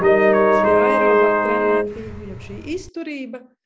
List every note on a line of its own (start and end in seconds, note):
0.00 0.62 G3
0.00 1.86 D#4
0.00 0.62 A#4
0.00 0.33 D#5
0.33 0.64 C#5
0.62 1.89 G#3
0.62 1.86 G#4
0.62 1.88 C5